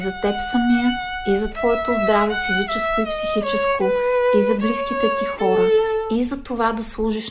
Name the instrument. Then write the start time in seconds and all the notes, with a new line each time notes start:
violin
0.00 F#5
1.55 E5
2.29 F#5
2.67 E5
3.05 D#5
3.42 C#5
3.81 B4
4.60 C#5
5.38 A4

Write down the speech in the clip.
за теб самия, и за твоето здраве, физическо и психическо, и за близките ти хора, и за това да служиш